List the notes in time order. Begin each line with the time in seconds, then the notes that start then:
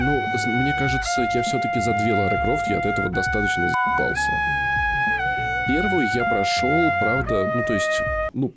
0.00 F#5
1.04 F5
3.12 F#5
4.15 G#5
5.18 F#5
6.19 F5
7.26 D#5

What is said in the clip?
ну, мне кажется, я все-таки за две Лары Крофт, я от этого достаточно заебался. Первую я прошел, правда, ну то есть, ну